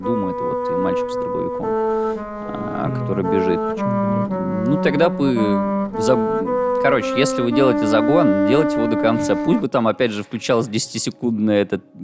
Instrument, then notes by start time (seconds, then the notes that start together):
bassoon
0.01 B3
1.61 A3
2.14 G#3
3.21 A3
3.75 G3
4.29 F#3
5.34 G3
5.92 A3
6.43 B3
6.98 C4
7.49 D4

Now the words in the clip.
Дума— это вот и мальчик с дробовиком, а, ну, который бежит. Почему бы нет? Ну, тогда бы... За... Короче, если вы делаете загон, делайте его до конца. Пусть бы там, опять же, включалась 10-секундная эта